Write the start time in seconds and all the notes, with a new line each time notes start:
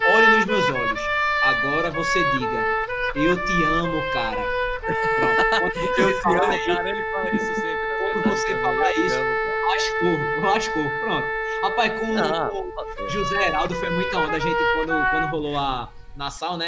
0.00 A4
0.48 B4
0.74 C#5
0.94 D5
1.92 C#5
2.40 A4
2.88 B4
3.15 C5
3.35 D5
3.83 C5
4.31 B4
4.82 A4
5.75 B4
6.26 A4
12.96 C#5
13.71 B4
14.15 A#4
14.26 G#4
14.39 A#4
14.88 F#4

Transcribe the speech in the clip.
Olhe nos meus olhos. Agora você diga, eu te amo, cara. Pronto. Quando eu cara, ele fala isso sempre. Quando você fala isso, amo, lascou, lascou. Pronto. Rapaz, com, ah, com José Heraldo foi muita onda. A gente, quando, quando rolou a Nassau, né?